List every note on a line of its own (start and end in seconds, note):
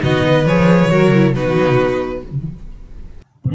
0.00 0.45 B3
0.00 0.44 D#4
0.00 0.25 F#4
0.00 0.46 D#5
0.25 0.91 B4
0.45 0.89 F3
0.45 0.89 G#4
0.45 1.34 C#5
0.89 1.34 F#3
0.89 1.11 F#4
0.89 1.34 A#4
1.13 1.34 E4
1.34 2.22 B2
1.34 2.22 D#4
1.34 2.22 F#4
1.34 2.23 B4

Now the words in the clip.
pensamiento unidimensional. Por